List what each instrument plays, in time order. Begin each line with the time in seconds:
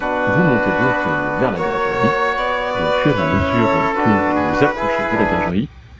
0.00 bassoon B2, trombone D4, oboe F#4, violin B4
0.79 bassoon B3
1.55 bassoon A#3, trombone F#4, violin C#5, oboe C#5
2.36 bassoon B3, violin D5
2.73 oboe B4
3.15 bassoon C#4, trombone E4, violin C#5
3.56 oboe A4
3.94 bassoon D4, trombone F#4, violin B4
4.34 oboe G#4
4.52 oboe F#4
4.74 trombone E4, bassoon E4, oboe G#4
5.12 trombone D4